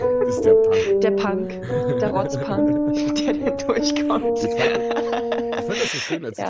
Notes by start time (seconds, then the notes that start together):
0.00 B3
0.43 A3
0.84 G3
1.26 F#3
1.69 B3
2.10 C#4
2.54 D4
3.40 C#4
3.78 D4
4.21 A#3